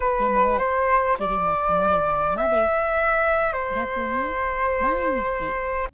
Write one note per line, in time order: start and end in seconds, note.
0.00 0.58 B4
0.58 1.17 C5
1.19 2.36 D5
2.36 3.52 E5
3.52 5.88 C5